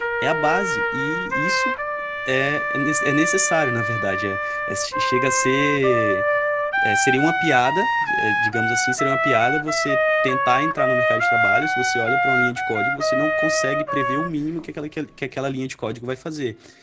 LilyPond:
\new Staff \with { instrumentName = "trumpet" } { \time 4/4 \tempo 4 = 134 ais'2. c''4 | d''1~ | d''2. c''4~ | c''4 d''2 g''4 |
fis''4 ais''4 gis''4 fis''4 | e''4 fis''8 e''8 dis''4 cis''4 | dis''4 f''4 fis''4 f''4 | fis''8 f''8 dis''2 cis''4 | }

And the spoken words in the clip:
é a base. E isso é, é, é necessário, na verdade. É, é chega a ser é, seria uma piada, é, digamos assim, seria uma piada você tentar entrar no mercado de trabalho, se você olha para uma linha de código, você não consegue prever o mínimo que aquela, que aquela linha de código vai fazer.